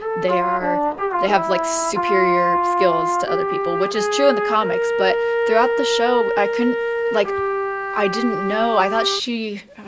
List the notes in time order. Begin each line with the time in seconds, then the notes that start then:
0.00 A4
0.28 F4
0.61 D4
0.98 G4
1.11 F4
1.29 E4
1.95 F4
3.26 G4
3.93 G#4
4.59 A#4
7.24 G4